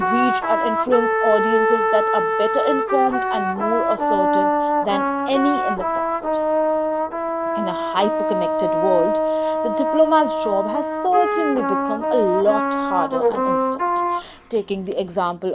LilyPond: \new Staff \with { instrumentName = "trombone" } { \time 4/4 \tempo 4 = 135 fis'4 e'4 a'2~ | a'2~ a'8 g'8 fis'4 | e'4 d'2 cis'4 | fis'4 e'4 dis'2 |
e'2 dis'2~ | dis'1~ | dis'4 gis'4 cis'4 dis'4 | cis'4. c'16 ais16 c'4 f'4 | }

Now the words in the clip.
reach and influence audiences that are better informed and more assertive than any in the past in a hyper-connected world, the diplomat's job has certainly become a lot harder and instant. Taking the example